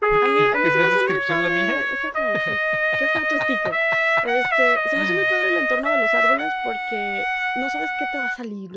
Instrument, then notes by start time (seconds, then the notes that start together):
trumpet
0.01 G#4
0.54 B4
1.07 C#5
2.14 D#5
3.71 E5
4.27 F#5
4.51 E5
4.76 D#5
5.84 E5
6.38 F#5